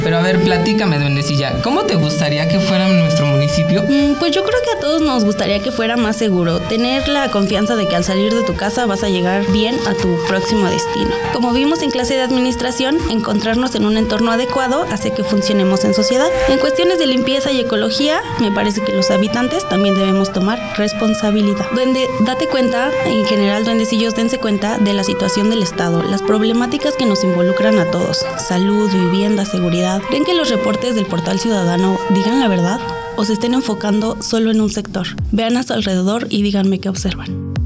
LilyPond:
\new Staff \with { instrumentName = "violin" } { \time 4/4 \tempo 4 = 56 a'4 d''2.~ | d''2 dis''4 d''8 c''8 | ais'1~ | ais'4 b'4 c''2~ |
c''4 ais'8 c''8 d''4 dis''4 | c''2. b'4 | g'4 c''4. ais'4 dis''8 | c''4 ais'2. | }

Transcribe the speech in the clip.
Pero a ver, platícame, duendecilla, ¿cómo te gustaría que fuera nuestro municipio? Mm, pues yo creo que a todos nos gustaría que fuera más seguro, tener la confianza de que al salir de tu casa vas a llegar bien a tu próximo destino. Como vimos en clase de administración, encontrarnos en un entorno adecuado hace que funcionemos en sociedad. En cuestiones de limpieza y ecología, me parece que los habitantes también debemos tomar responsabilidad. Duende, date cuenta, en general, duendecillos, dense cuenta de la situación del Estado, las problemáticas que nos involucran a todos, salud, vivienda, seguridad. ¿Creen que los reportes del portal ciudadano digan la verdad? ¿O se estén enfocando solo en un sector? Vean a su alrededor y díganme qué observan.